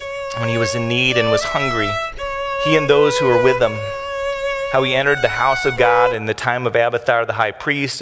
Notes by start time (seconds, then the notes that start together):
0.00 C#5
1.09 D5
1.40 E5
2.18 C#5
2.88 B4
3.61 C#5
5.06 F#5
5.77 B4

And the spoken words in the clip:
when he was in need and was hungry? he and those who were with him, how he entered the house of God in the time of Abiathar the high priest